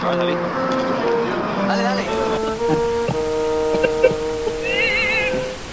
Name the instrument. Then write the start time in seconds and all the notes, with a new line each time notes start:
bassoon
0.00 F3
0.52 C4
1.00 A#3
1.30 G#3
1.55 G3
2.05 A3
2.57 A#3
3.10 D#3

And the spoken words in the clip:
Van a salir. Dale, dale.